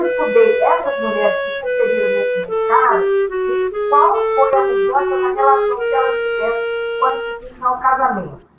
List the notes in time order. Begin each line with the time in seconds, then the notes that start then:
0.00 B4
0.83 C#5
1.63 B4
2.47 A4
2.88 G4
3.28 F#4
3.71 G#4
4.11 A4
4.52 G4
4.94 F#4
5.34 G#4
5.76 A#4